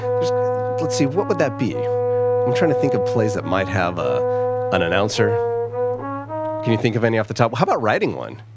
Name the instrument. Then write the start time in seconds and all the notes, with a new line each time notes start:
trombone
0.00 B3
1.13 C#4
1.70 B3
3.39 C#4
3.96 B3
5.15 A#3
5.69 B3
6.00 C#4
6.27 D#4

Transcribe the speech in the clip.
There's, let's see. What would that be? I'm trying to think of plays that might have a an announcer. Can you think of any off the top? How about writing one?